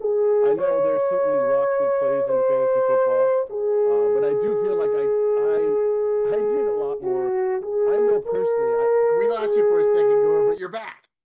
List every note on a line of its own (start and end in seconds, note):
0.00 0.57 G#4
0.57 2.28 C#5
2.28 3.45 C5
3.49 7.02 G#4
7.02 7.61 F#4
7.61 8.20 G#4
8.25 9.39 A#4
9.39 10.56 G#4